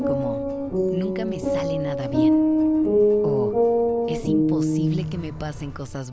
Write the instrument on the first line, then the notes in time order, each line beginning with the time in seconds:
tuba
0.00 C#4
0.71 F#3
1.42 C#4
2.13 D#4
2.84 G#3
3.53 A#3
4.24 D#3